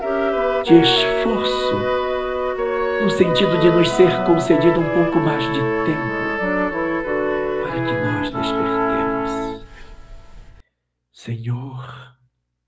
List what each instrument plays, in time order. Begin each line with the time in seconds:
0.00 bassoon C#4, clarinet G4, oboe A#4, flute E5
0.31 bassoon B3, oboe B4
0.64 bassoon A#3, clarinet F#4, oboe C#5, flute F#5
0.95 flute E5
1.27 bassoon B3, oboe B4, flute D#5
2.55 bassoon A#3, oboe C#5, flute C#5
3.18 oboe B4, flute D#5
3.25 bassoon B3
3.51 bassoon A3
3.83 bassoon G#3, clarinet B3, flute E5
4.16 bassoon F#3
4.48 bassoon E3, clarinet E4, oboe A4
4.78 oboe G#4, flute D5
5.10 bassoon A3, oboe A4, flute C#5
6.06 bassoon G#3
6.37 bassoon F#3, clarinet D4, flute D5
6.69 bassoon E3, clarinet E4, flute C#5
7.02 bassoon D3, clarinet F#4, flute B4
7.66 bassoon E3, clarinet E4, oboe G#4
7.98 clarinet D4
8.29 bassoon A2, clarinet C#4, oboe E4, flute A4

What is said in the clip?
de esforço, no sentido de nos ser concedido um pouco mais de tempo para que nós despertemos. Senhor,